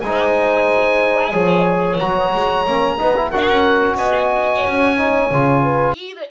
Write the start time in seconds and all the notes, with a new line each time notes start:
0.00 G#3 D#4 C5 G#5
1.31 F3 G#4 C#5
1.99 F#3 F#4 A#5
2.34 G#3
2.66 A#3 C#4
2.98 B3 D#4 B4
3.16 E4
3.30 D4 F#4 A#4 F#5
3.49 C#4
3.96 B3 D#5 G#5
4.62 C#4 C#5
4.97 D#4
5.30 C#3 F4
5.62 B4